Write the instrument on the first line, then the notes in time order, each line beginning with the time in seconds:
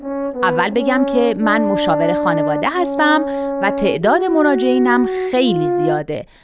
horn
0.00 C#4
0.33 B3
0.69 C#4
1.35 D4
2.68 C#4
4.00 F#4
5.35 F4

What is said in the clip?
اول بگم که من مشاور خانواده هستم و تعداد مراجعینم خیلی زیاده